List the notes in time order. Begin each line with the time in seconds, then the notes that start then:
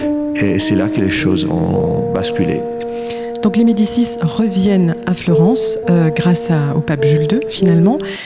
0.00 D4
0.58 D#4
1.17 D#3
1.70 A#3
5.27 A3
5.82 A#3
6.96 A3
7.58 G3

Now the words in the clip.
Et c'est là que les choses vont basculer. Donc les Médicis reviennent à Florence euh, grâce au pape Jules II finalement